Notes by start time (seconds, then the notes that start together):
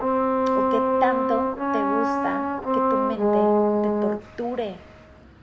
0.00 C4
1.56 C#4
2.63 C4
3.16 G#3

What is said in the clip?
¿O qué tanto te gusta que tu mente te torture.